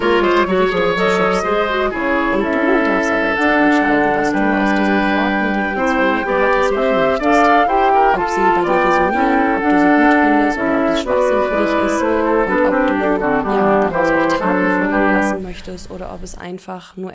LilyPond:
<<
  \new Staff \with { instrumentName = "flute" } { \time 4/4 \tempo 4 = 125 cis''2 dis''2 | cis''4 e''2 fis''4~ | fis''4 g''2.~ | g''2 e''4 f''4 |
g''4 a''4 g''2 | fis''2 e''4 d''4~ | d''4 c''4 b'4 a'4 | g'4 c''2 b'4 | }
  \new Staff \with { instrumentName = "oboe" } { \time 4/4 ais'8 c''8 cis''2 c''4 | gis'4 a'2.~ | a'4 b'2. | c''4 d''4 c''4 d''4 |
c''8 ais'8 a'4 d''4 a'4~ | a'2. b'4~ | b'4. a'4 g'4 fis'8 | d'4 g'4 a'4 g'4 | }
  \new Staff \with { instrumentName = "clarinet" } { \time 4/4 f'4 fis'8 gis'8 a'4 gis'8 fis'8 | e'2. d'4~ | d'1 | e'4 g'2 a'4 |
g'4 f'2 e'4 | d'2 e'4 fis'4 | e'2 d'4. c'8 | b4 e'4 d'2 | }
  \new Staff \with { instrumentName = "bassoon" } { \time 4/4 ais8 gis8 fis8 f8 fis4 gis4 | cis4 cis'2 d'4 | d4 g2. | c'4 b4 c'4 d'4 |
e'4 f'4 b4 cis'4 | d'2 cis'4 b4 | gis4 a4 b8 c'8 d'8 d8 | g4 e4 fis4 g4 | }
>>